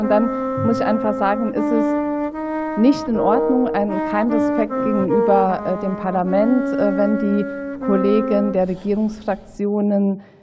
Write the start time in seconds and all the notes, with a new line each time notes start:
0.00 C4
1.54 D4
2.32 D#4
3.12 D#3
3.87 D#4
4.28 D4
4.69 C4
5.07 A#3
5.45 G#3
6.23 C#4
7.79 C4